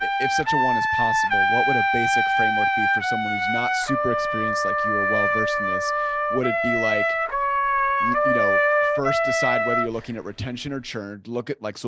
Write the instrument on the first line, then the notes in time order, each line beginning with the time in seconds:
trumpet
0.00 G5
0.45 A5
1.29 G5
3.00 F#5
3.86 D5
6.42 E5
7.31 C#5
8.14 D5
9.04 E5